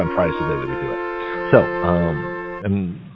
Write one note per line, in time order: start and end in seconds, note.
0.00 0.32 C#4
0.00 2.62 F4
0.00 0.66 A#4
0.00 0.66 C#5
0.32 0.65 D#4
0.65 1.31 F4
0.65 2.62 A4
0.65 2.62 C5
1.33 2.62 F3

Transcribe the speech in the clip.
And Friday's the day that we do it. So um, and